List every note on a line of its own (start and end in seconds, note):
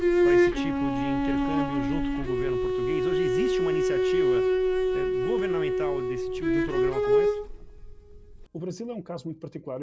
0.00 0.52 F4
0.54 2.23 C#4
2.24 6.42 F#4
6.42 6.68 E4
6.69 6.92 F#4
6.92 7.44 G#4